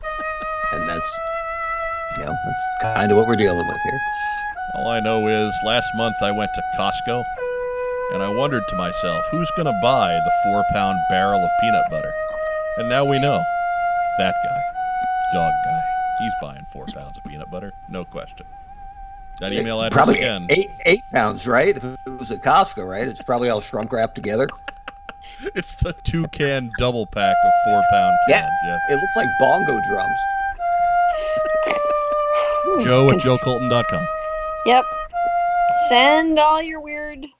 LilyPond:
\new Staff \with { instrumentName = "flute" } { \time 4/4 \tempo 4 = 53 dis''4 e''4 fis''4 gis''4 | fis''2~ fis''8 b'4 dis''8~ | dis''8 f''4 fis''8 f''8 dis''4 f''8~ | f''4 fis''4. g''4.~ |
g''1~ | g''1 | f''4 g''2 f''8 dis''8 | d''4 dis''2 f''4 | }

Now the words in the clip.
and that's, you know, that's kind of what we're dealing with here. All I know is last month I went to Costco and I wondered to myself, who's going to buy the four pound barrel of peanut butter? And now we know that guy, dog guy. He's buying four pounds of peanut butter, no question. That email address probably again. eight eight pounds, right? If it was at Costco, right? It's probably all shrunk wrapped together. It's the two can double pack of four pound Yeah. cans. Yes. It looks like bongo drums. Joe at joecolton.com. Yep. Send all your weird